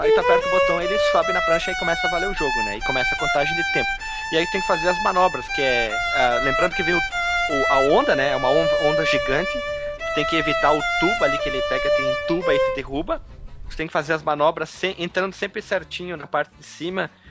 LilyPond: \new Staff \with { instrumentName = "violin" } { \time 4/4 \tempo 4 = 150 a'8 b'8 cis''4 d''4 e''4 | fis''2 a''4 g''4 | f''8 g''4. a''2~ | a''4.~ a''16 g''4 f''4 e''16~ |
e''8. g''4 f''4 e''4 d''16~ | d''1~ | d''4 e''2 f''4 | e''8 d''2~ d''8 c''4 | }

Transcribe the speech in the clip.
Aí tu aperta o botão, ele sobe na prancha e começa a valer o jogo, né? E começa a contagem de tempo. E aí tem que fazer as manobras, que é. Uh, lembrando que vem o, o, a onda, né? É uma onda gigante. Tu tem que evitar o tubo ali que ele pega, tem tuba e te derruba. Tu tem que fazer as manobras sem, entrando sempre certinho na parte de cima,